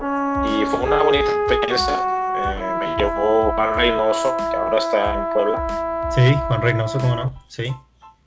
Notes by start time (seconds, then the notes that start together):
0.00 C#4
0.85 G#4
1.70 F#4
2.56 E4